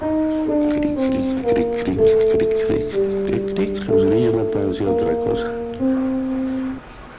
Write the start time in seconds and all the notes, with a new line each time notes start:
0.00 D#4
0.48 D4
0.96 C4
1.43 A#3
1.97 A3
2.92 G3
3.87 A3
4.85 A#3
5.79 C4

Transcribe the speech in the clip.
Cric, cric, cric, cric, cric, cric, cric, cric. Los grillos no pueden decir otra cosa.